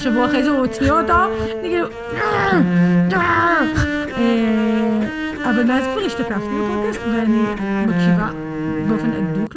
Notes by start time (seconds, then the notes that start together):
0.00 D4
0.64 A3
1.90 A#3
2.51 F3
3.16 F4
3.47 D#4
3.76 D4
4.10 C4
4.38 A#3
5.04 D#4
5.36 D4
5.67 C4
6.01 A#3
6.31 G#3
6.96 A#3
7.25 G#3
7.58 G3
7.88 F3
8.22 D#3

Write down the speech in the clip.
שבוע אחרי זה הוא הוציא אותו, אני כאילו, "אה, אה." אה, אבל מאז כבר השתתפתי בפודקאסט, ואני מקשיבה באופן הדוק